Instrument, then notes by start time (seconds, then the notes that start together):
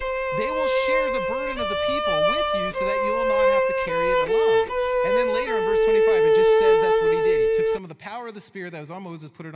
violin
0.00 C5
1.56 D5
2.73 C5
3.87 B4
4.27 A4
4.68 B4
5.45 A4